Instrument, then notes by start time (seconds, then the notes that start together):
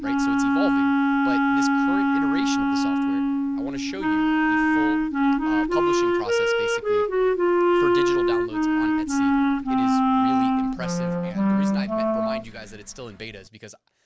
clarinet
0.00 C#4
3.98 D#4
5.11 C#4
5.38 D#4
5.67 F4
6.24 A#4
6.82 G#4
7.08 F#4
7.36 F4
8.49 D#4
9.05 C#4
9.62 C4
10.75 F3
11.32 G3
11.86 A3